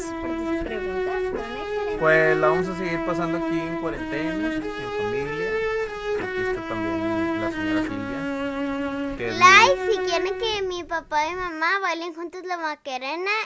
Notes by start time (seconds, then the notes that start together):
0.00 E4
0.67 F#4
1.36 G#4
1.98 F#4
2.63 E4
3.97 D#4
4.61 G#4
5.26 A4
5.86 G#4
6.21 F#4
6.54 E4
7.52 D#4
7.87 C#4
9.18 F#4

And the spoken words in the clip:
por tus preguntas. Fueron excelentes. Pues la vamos a seguir pasando aquí en cuarentena, en familia. Aquí está también la señora Silvia. Que es mi- Like si quieren que mi papá y mamá bailen juntos la macarena